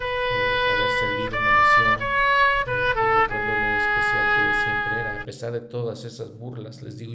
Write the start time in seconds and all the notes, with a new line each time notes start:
0.00 B4
1.32 D5
1.99 C#5
2.66 B4
2.95 A4
3.29 G#4